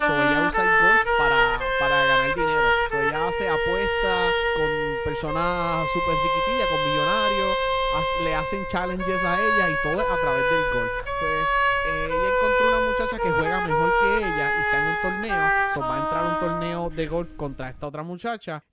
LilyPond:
\new Staff \with { instrumentName = "oboe" } { \time 4/4 \tempo 4 = 114 d'4 a'4 ais'4 c''4~ | c''8 ais'4 a'8 ais'2~ | ais'2 c''2~ | c''1~ |
c''4 cis''2 b'4~ | b'4 cis''2 b'4~ | b'4 ais'8 gis'8 ais'4 gis'4~ | gis'4 g'4 dis'2 | }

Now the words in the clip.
So, ella usa el golf para, para ganar dinero. So, ella hace apuestas con personas súper riquitillas, con millonarios le hacen challenges a ella y todo a través del golf. Pues ella encontró una muchacha que juega mejor que ella y está en un torneo. So, va a entrar un torneo de golf contra esta otra muchacha.